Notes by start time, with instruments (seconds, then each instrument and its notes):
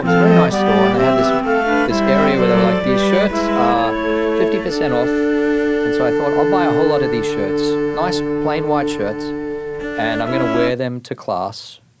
0.00 cello F3, clarinet C4 F5, viola A4
0.28 clarinet D#5
0.49 cello G3, clarinet B3 D5, viola G4
0.95 cello C4, clarinet C4 E5
1.20 cello B3
1.43 cello A3, viola A4, clarinet F5
1.64 clarinet D4, viola B4
1.88 cello G3, clarinet E4 E5, viola C5
2.14 clarinet C4
2.32 cello F#3, clarinet A4 D5
2.83 cello G3, clarinet G4, viola B4
3.29 cello G#3, clarinet E4 E5
3.75 cello A3, viola A4, clarinet C#5
4.66 clarinet D4 F#5, cello D4
6.08 cello D3
9.80 cello D4
10.23 cello C#4, clarinet E4 E5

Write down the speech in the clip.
It was a very nice store, and they had this this area where they were like, these shirts are fifty percent off. And so I thought I'll buy a whole lot of these shirts, nice plain white shirts, and I'm going to wear them to class,